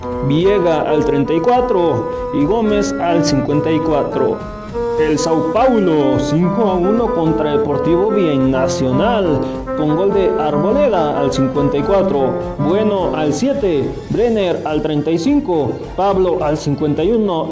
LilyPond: \new Staff \with { instrumentName = "bassoon" } { \time 4/4 \tempo 4 = 143 b,4 b4 ais4 b4~ | b2~ b16 cis'4 d'8.~ | d'16 b4. a8 gis4 ais8.~ | ais16 b4 cis'4 d'4 g8.~ |
g16 c'8 b8 a4 b4 c'8.~ | c'16 f4 g8. c4 c'8 b8 | a4 g4 a8 b8 c'8 b8 | a8 g8 f4 g4 c4 | }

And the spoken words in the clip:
Viega al 34 y Gómez al 54. El Sao Paulo 5 a 1 contra Deportivo Nacional con gol de Arboleda al 54, Bueno al 7, Brenner al 35, Pablo al 51